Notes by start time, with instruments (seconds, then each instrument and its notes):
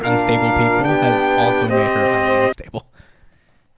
0.00 cello A#2, saxophone D4 A#4, trumpet F5
0.83 cello B3, saxophone G4, trumpet G5
1.68 cello C4, saxophone G4 C5, trumpet D#5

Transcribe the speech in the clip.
unstable people has also made her highly unstable.